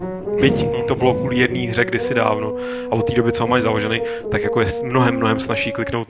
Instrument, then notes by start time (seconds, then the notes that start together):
tuba
0.00 F#3
0.25 G#3
0.48 A#3
0.99 B3
1.49 F#3
1.97 B3
2.97 A#3
3.46 B3
3.97 A#3
4.22 G#3
4.42 A#3
4.94 C4
5.46 C#4